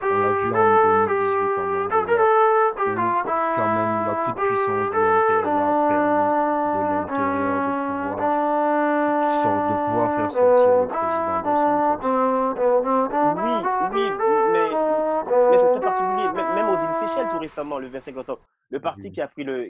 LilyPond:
\new Staff \with { instrumentName = "trombone" } { \time 4/4 \tempo 4 = 110 g'4 a'4 g'4. a'16 ais'16 | a'4 g'8 f'8 e'2 | g'4 a'4 d'2~ | d'4 cis'2 d'4~ |
d'2. b4 | e'4 d'4 c'4 b8 c'8 | d'8 e'8 fis'8 g'8 a'4 dis'4 | b4 fis'4 e'2 | }